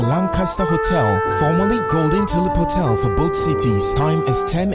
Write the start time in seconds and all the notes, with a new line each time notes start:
0.00 E4
0.58 A4
2.28 D4
2.85 G4